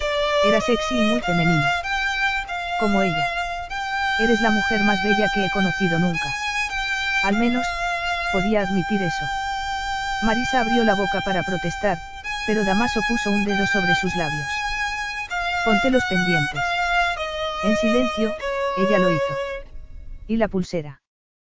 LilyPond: \new Staff \with { instrumentName = "violin" } { \time 4/4 \tempo 4 = 98 d''4 dis''4 f''4 g''4 | f''2 g''2~ | g''2 gis''4 g''4 | f''2 g''2~ |
g''1 | gis''2 g''4 gis''4~ | gis''4 f''4 fis''4 f''4 | dis''2 cis''2 | }